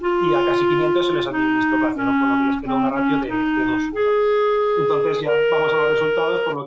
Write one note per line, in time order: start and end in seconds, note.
0.00 1.29 F4
1.29 1.94 D#4
1.94 2.60 C#4
2.64 2.91 C4
2.91 3.24 C#4
3.27 3.92 D#4
3.92 5.24 G#4
5.24 6.56 A#4